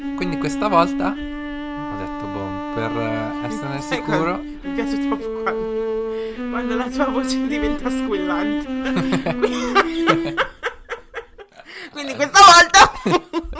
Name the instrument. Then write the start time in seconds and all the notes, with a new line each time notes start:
viola
0.00 C#4
1.15 D4
4.63 C#4
5.19 A3
6.36 B3
6.92 C4
7.49 D4
7.82 C4
8.12 D4
8.64 C4
9.25 B3
9.82 E4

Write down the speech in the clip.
Quindi questa volta ho detto, boh, per eh, essere Sai sicuro... cosa? Mi piace troppo quando, quando la tua voce diventa squillante. Quindi questa volta...